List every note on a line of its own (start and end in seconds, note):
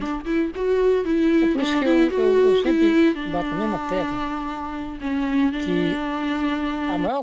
0.00 0.24 D4
0.25 0.51 E4
0.55 1.04 F#4
1.04 1.57 E4
1.59 1.85 D4
1.85 2.10 E4
2.10 2.62 F#4
2.65 3.14 E4
3.14 4.99 D4
5.00 5.52 C#4
5.52 7.09 D4